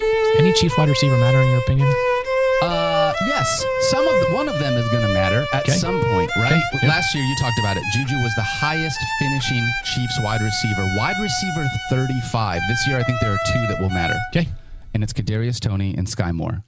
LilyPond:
\new Staff \with { instrumentName = "violin" } { \time 4/4 \tempo 4 = 134 a'4. b'8 c''2 | b'4 c''4 d''4 e''4 | c''2 d''2~ | d''4 ais'4 f''4 g''4 |
ais''4. gis''8 g''2 | a''4 g''4 fis''2~ | fis''1 | g''4 e''2 fis''4 | }